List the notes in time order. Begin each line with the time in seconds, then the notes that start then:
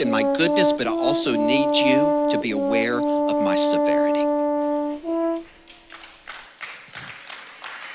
0.00 C#4
0.38 D4
0.83 E4
1.23 D4
2.48 C#4
2.87 D4
5.03 E4